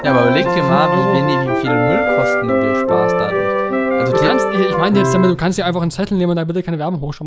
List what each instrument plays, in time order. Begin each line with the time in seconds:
0.00 tuba C4, trombone E4, horn C5, trumpet G5
0.44 tuba F3, trombone F4, trumpet A5
1.24 tuba F4
1.45 tuba E4, trombone G4, trumpet G5
1.64 tuba D4, trombone A4, horn D5, trumpet F5
1.86 tuba C4
2.04 tuba B3, trombone G4
2.46 tuba C4, horn C5, trumpet E5
2.87 tuba F3, trombone A4, trumpet D5
3.28 tuba G3, trombone G4, horn B4
3.69 tuba C4, horn C5, trumpet E5
3.90 trumpet F5
4.09 tuba G3, trombone A4, trumpet D5
4.52 trombone G4, horn B4
4.71 trombone F4
4.92 tuba C3, trombone E4, horn G4, trumpet C5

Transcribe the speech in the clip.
Ja, aber überleg Also dir mal, wie, wenig, wie viel Müllkosten du dir sparst dadurch. Also Du kannst, ich, ich meine jetzt damit, du kannst dir einfach einen Zettel nehmen und da bitte keine Werbung hochschreiben.